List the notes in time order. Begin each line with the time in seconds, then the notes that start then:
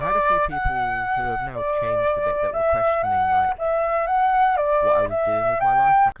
0.00 D5
0.49 F#5
1.54 D5
2.53 E5
3.03 F#5
3.58 E5
4.07 F#5
4.56 D5
5.09 E5
5.60 G5